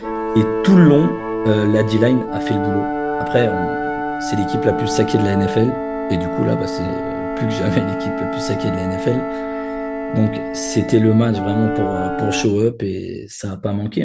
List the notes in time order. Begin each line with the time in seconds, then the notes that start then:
0.00 A3 E4 A4 C#5
1.12 A2
2.24 D3 D4 F#5
4.50 A3
5.11 D3
5.65 A3 C#4 E5
11.30 D3 D4 F#5
11.90 C#4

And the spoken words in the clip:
Et tout le long, la D-line a fait le boulot. Après, c'est l'équipe la plus saquée de la NFL. Et du coup, là, bah, c'est plus que jamais l'équipe la plus saquée de la NFL. Donc, c'était le match vraiment pour, euh, pour show up et ça n'a pas manqué.